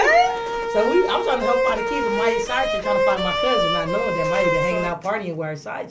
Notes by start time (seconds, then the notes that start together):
0.00 A#4
1.39 C5
1.75 A#4
2.46 D#5
2.83 C5
3.16 D5
3.86 C5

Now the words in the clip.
What? So we, I'm trying to help find the keys with my side chick, trying to find my cousin, not knowing that Maya been hanging So- out partying with her side